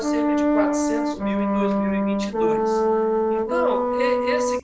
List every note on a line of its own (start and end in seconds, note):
0.00 1.15 D4
1.19 2.32 G3
2.32 3.46 A3
3.46 4.59 B3